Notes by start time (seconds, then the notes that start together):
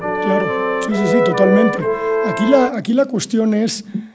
0.00 F#3 D4 A4 D5
0.46 C4
0.89 G#3 B3 B4 E5
1.33 D5
1.80 A3 E4 A4 C5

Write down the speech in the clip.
Claro, sí, sí, sí, totalmente. Aquí la, aquí la cuestión es,